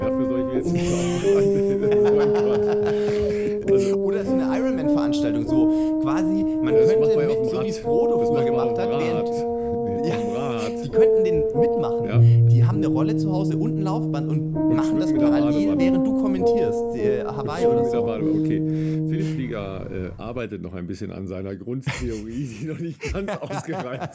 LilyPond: \new Staff \with { instrumentName = "tuba" } { \time 4/4 \tempo 4 = 99 c'4 f4 g4 gis4~ | gis2 g4 c'4 | d'4 dis'2 a4~ | a4 ais2.~ |
ais2 a4 ais4 | ais,4 dis2. | dis'4 d'4 c'4 ais4 | gis4 ais4 dis2 | }